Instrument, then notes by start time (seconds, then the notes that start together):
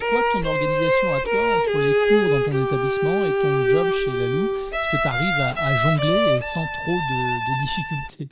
violin
0.00 A#4
0.43 C5
1.25 A#4
1.66 G#4
2.51 G4
4.71 E5
5.10 F5
5.55 E5
5.98 D5
6.40 A5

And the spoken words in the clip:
quoi ton organisation organisation à toi entre les cours dans ton établissement et ton job chez Lalou? Est-ce que tu arrives à, jongler et sans trop de, difficultés?